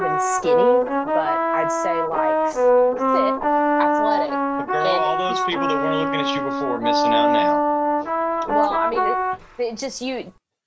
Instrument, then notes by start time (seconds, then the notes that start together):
trombone
0.00 F#4
0.43 B3
0.86 C#4
1.06 D#4
1.24 E4
2.15 D#4
2.54 B3
2.97 C4
3.42 D4
4.27 C#4
4.67 F#4
5.54 C#4
6.81 D4
8.05 E4
8.49 D4
8.72 E4
8.96 F#4